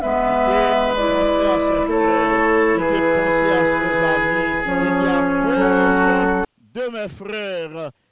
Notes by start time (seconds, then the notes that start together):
0.00 G#3 B3 B4 E5
0.95 E4 D5
1.86 A3 A4 C#5
2.78 E3 G#4 B4
4.64 F3 C#4 C#5
5.55 F#3 F#4 A4